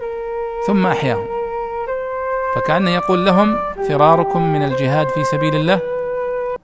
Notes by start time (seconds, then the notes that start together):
0.00 A#4
1.87 C5
2.80 D5
3.75 G4
4.69 C5
5.63 B4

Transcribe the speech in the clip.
ثم أحياهم. فكأنه يقول لهم فراركم من الجهاد في سبيل الله